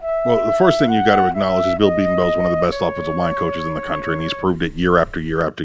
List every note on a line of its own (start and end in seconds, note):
0.00 0.88 E5
0.88 1.32 F#5
1.33 1.78 E5
1.78 2.68 D#5
2.69 4.49 C#5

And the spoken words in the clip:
Well, the first thing you got to acknowledge is Bill Bedenbaugh is one of the best offensive line coaches in the country, and he's proved it year after year after